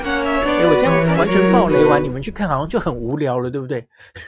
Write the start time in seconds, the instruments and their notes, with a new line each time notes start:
0.00 cello A#3, viola C#4, violin C#5 F#5
0.24 violin E5
0.44 cello B3, viola D4, violin D5
0.63 viola F#4, violin B4
0.83 cello E3, viola G4, violin C#5
1.04 viola C#4, violin A#4 D5
1.14 violin G#4 E5
1.25 cello F#3, viola F#4, violin A#4 C#5
1.46 viola E4
1.67 cello B2, viola D#4, violin F#4 B4